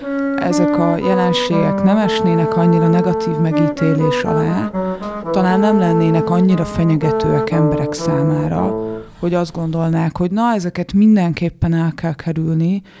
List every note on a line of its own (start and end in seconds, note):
0.00 0.48 C#4
0.48 0.98 D4
1.00 1.49 B3
1.49 1.99 G3
2.00 3.49 A3
3.49 3.74 D4
3.75 3.98 C#4
3.98 4.23 B3
4.24 4.45 A3
4.45 4.70 G#3
4.72 4.97 F#3
4.99 5.23 G#3
5.23 5.47 E3
5.47 6.47 A3
6.47 6.97 G#3
7.00 7.48 A3
7.48 7.97 D3
7.97 8.47 E3
8.52 9.02 A2